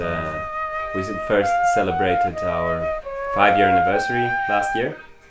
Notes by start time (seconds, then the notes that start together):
0.00 D#5
1.39 F5
1.86 F#5
2.06 F5
2.32 D#5
3.03 C#5
3.45 F5
3.90 G5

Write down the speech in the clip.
Uh, we first celebrated our five year anniversary last year.